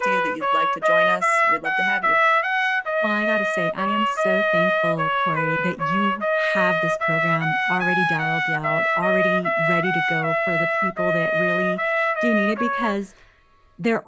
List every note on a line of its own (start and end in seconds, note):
0.00 0.40 B4
0.40 0.81 C#5
0.81 1.20 D#5
1.20 1.61 E5
1.64 2.02 F#5
2.02 2.42 E5
2.43 2.83 F#5
2.85 3.76 D#5
3.76 4.16 C#5
4.16 4.97 D#5
4.97 5.35 C#5
5.35 5.75 B4
5.79 6.19 C#5
6.20 6.99 D#5
6.99 7.40 E5
7.40 7.79 F#5
7.79 8.18 G#5
8.18 8.59 F#5
8.62 9.01 E5
9.01 9.42 D#5
9.44 9.83 E5
9.83 10.23 F#5
10.23 10.94 E5
10.96 11.77 D#5
11.77 12.15 E5
12.15 12.55 D#5
12.56 12.97 C#5